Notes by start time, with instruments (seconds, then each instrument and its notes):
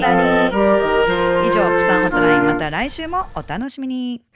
0.00 bassoon F3, clarinet C4, oboe A4, flute F5
0.23 flute D#5
0.51 bassoon G3, clarinet G4, oboe A#4, flute D5
0.79 bassoon D#3, flute D#5
1.06 bassoon F3, clarinet F4, flute C5
1.58 oboe A4
1.84 clarinet D#4
2.10 bassoon A#2, clarinet D4, oboe F4, flute A#4